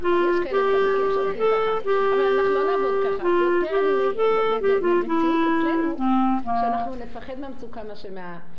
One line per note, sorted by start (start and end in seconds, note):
0.00 0.46 F4
0.50 1.36 G4
1.36 1.82 A4
1.84 3.20 G4
3.20 3.66 F4
3.69 4.15 G4
4.15 4.60 A4
4.61 4.80 G4
4.80 5.03 F4
5.06 5.95 E4
5.95 6.41 C4
6.43 6.89 A#3